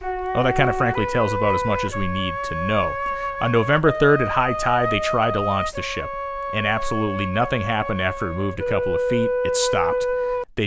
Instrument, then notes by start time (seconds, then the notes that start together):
flute
0.01 F#4
0.94 B4
1.91 C#5
3.82 D#5
5.73 C#5
8.58 B4